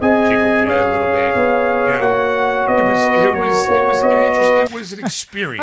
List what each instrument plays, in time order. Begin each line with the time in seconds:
0.00 tuba C4, trombone G#4, horn D#5, trumpet G#5
0.66 tuba C#4, horn C#5, trumpet F5
1.35 tuba B3
1.99 tuba A#3, trombone F#4, trumpet F#5
2.67 tuba B3, trumpet D#5
3.01 horn B4
3.32 tuba F#3, horn A#4, trumpet C#5
3.65 tuba A#3, horn C#5
4.01 tuba B3, trumpet D#5
4.35 horn B4